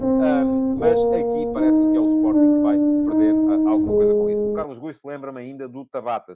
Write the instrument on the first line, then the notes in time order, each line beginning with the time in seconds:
tuba
0.00 C4
0.80 A#3
1.55 D#4
2.32 D4
3.08 D#4
3.86 G#3